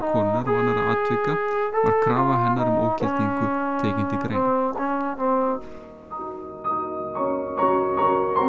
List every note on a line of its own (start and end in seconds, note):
0.00 0.43 D#4
0.46 1.73 G#4
1.73 2.16 A4
2.16 2.57 F4
2.57 3.00 D#4
3.02 4.31 C#4
4.31 4.74 C4
4.77 5.17 C#4
5.17 5.60 C4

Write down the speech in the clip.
konar og annara atvika var krafa hennar um ógildingu tekindi greina.